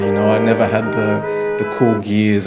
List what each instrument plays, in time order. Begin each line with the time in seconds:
0.00 tuba G3, trombone A#3, horn D4, trumpet G4
0.80 tuba D#3, trombone D#4, horn G4, trumpet A#4
1.20 tuba G#3, horn G#4, trumpet B4
1.62 trombone E4